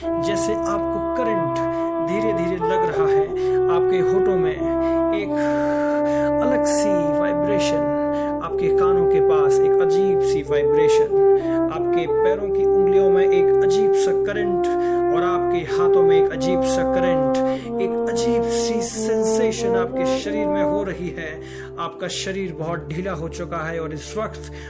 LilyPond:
\new Staff \with { instrumentName = "horn" } { \time 4/4 \tempo 4 = 92 e'1 | a'8 g'8 fis'2 e'4 | d'1~ | d'4 g'2. |
a'4 g'8 e'8 f'8 a'8 g'4~ | g'2 f'2 | g'4 c'2 ais4~ | ais4 a4 ais8 c'8 d'4 | }